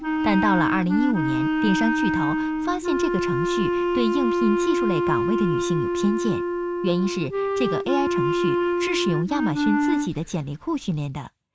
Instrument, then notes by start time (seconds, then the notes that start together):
clarinet
0.00 D#4
0.86 D4
1.12 D#4
2.81 F4
7.29 G4
7.85 F4
9.26 D#4
9.51 D4